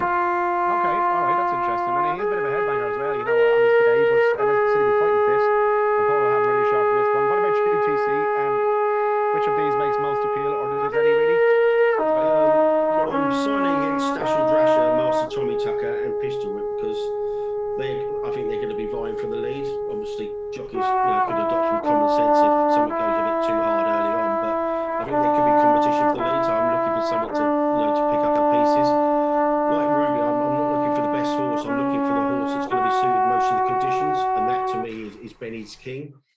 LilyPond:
\new Staff \with { instrumentName = "trombone" } { \time 4/4 \tempo 4 = 55 f'2 gis'4 ais'4 | gis'1~ | gis'2 ais'4 dis'4 | cis'4 dis'4 gis'2~ |
gis'2. fis'8 e'8 | d'4 e'2 d'4 | e'4 d'2.~ | d'4 cis'4 fis'2 | }